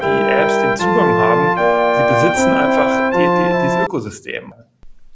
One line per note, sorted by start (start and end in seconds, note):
0.00 0.78 G3
0.00 0.79 E4
0.00 0.79 A#4
0.00 0.78 G5
0.78 1.56 F3
0.78 2.34 F4
0.78 1.56 A4
0.78 1.56 A5
1.56 2.35 A#3
1.56 2.34 D5
1.56 3.11 G5
2.34 3.13 C4
2.34 3.12 E4
2.34 3.87 C5
3.11 3.87 F3
3.11 3.51 F4
3.11 3.87 A5
3.51 3.87 E4